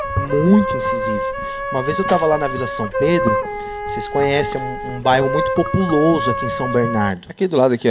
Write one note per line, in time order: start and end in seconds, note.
0.00 0.26 C#5
0.28 1.32 C5
1.32 2.90 C#5
2.92 3.42 C5
3.42 5.00 G#4
5.04 5.55 C5
5.55 7.10 C#5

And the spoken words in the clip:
Muito incisivo. Uma vez eu estava lá na Vila São Pedro, vocês conhecem um, um bairro muito populoso aqui em São Bernardo Aqui do lado, aqui,